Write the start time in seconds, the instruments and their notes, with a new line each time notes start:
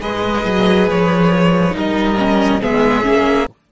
0.00 cello G#3, viola G#4, violin B4 D#5
0.45 cello F#3
0.87 cello F3, violin C#5
1.70 cello G3, viola D#4, violin A#4
1.77 violin D#5
2.17 viola C#4
2.61 cello G#3, viola B3, violin G#4 E5
3.01 cello A#3, viola C#4